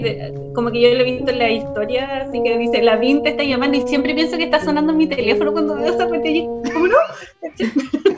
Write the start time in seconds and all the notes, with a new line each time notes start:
0.00 C#3
1.19 C#4
2.32 A#3
3.48 B3
4.59 F#3
5.19 G#3
5.76 A#3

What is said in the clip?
te- como que yo lo he visto en la historia, así que dice, la VIN te está llamando y siempre pienso que está sonando mi teléfono cuando veo esa y- ¿Cómo no?